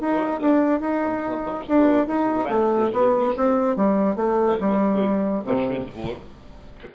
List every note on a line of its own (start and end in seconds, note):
0.00 0.40 D#4
0.40 0.80 D4
0.80 1.64 D#4
1.68 2.07 D4
2.07 2.48 D#4
2.48 2.90 A3
2.92 3.34 B3
3.36 3.76 C4
3.76 4.16 G3
4.16 4.58 A3
4.60 5.43 G3
5.43 5.85 C3